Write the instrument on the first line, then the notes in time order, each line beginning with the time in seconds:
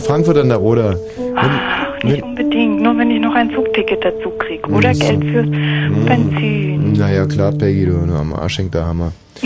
tuba
0.00 A3
1.16 B3
1.78 C#4
2.35 D4
3.51 A3
4.64 D3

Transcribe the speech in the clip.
Frankfurt an der Oder. Wenn, Ach, nicht wenn, unbedingt. Nur wenn ich noch ein Zugticket dazu kriege. Oder so. Geld fürs Mm. Benzin. Naja, klar, Peggy, du, du am Arsch hängt der Hammer.